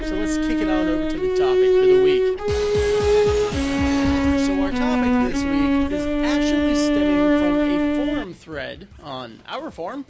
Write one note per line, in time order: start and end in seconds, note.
0.00 1.17 D#4
1.17 2.34 F#4
2.39 3.53 G#4
3.53 4.71 C#4
4.71 5.30 B3
5.32 5.89 C#4
5.89 8.24 D4